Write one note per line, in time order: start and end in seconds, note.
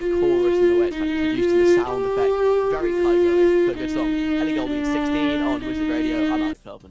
0.00 0.91 F4
0.91 1.37 D#4
1.37 1.84 F4
1.87 2.80 G4
2.80 3.73 F4
3.75 4.66 D#4
4.66 5.60 D4
5.61 6.53 D#4